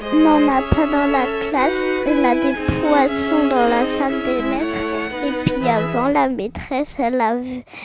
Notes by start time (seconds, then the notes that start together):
0.00 G#3 G#4 C5 D#5
0.52 C#4 C#5 E5
1.04 A4
1.52 D#4 F#4 B4 F#5
2.04 E4 G#5
2.54 C4 D#4 G#4
2.83 F#5
3.06 C#4 E5
3.54 C4 D#4 D#5
4.08 C#4 E4 E5
4.37 G#3
4.58 A3 C#5 F#5
5.10 B3 D#4 B4
5.59 E3 G#4 E5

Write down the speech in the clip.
Non, on n'a pas dans la classe. Elle a des poissons dans la salle des maîtres. Et puis avant, la maîtresse, elle avait,